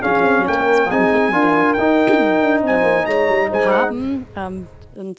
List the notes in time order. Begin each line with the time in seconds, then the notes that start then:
0.00 C#4 G#4 F5
0.21 C4
0.46 A#3 A#4 G5
0.89 C4 D#4 G#4 G#5
1.32 D4 F4 A#4
1.73 D#4 G5
2.41 D4
2.62 C4 C5 G#5
2.83 A#3
3.05 G#3 C#5 A#5
3.28 G3
3.50 G#3 C5 G#5
3.70 F#5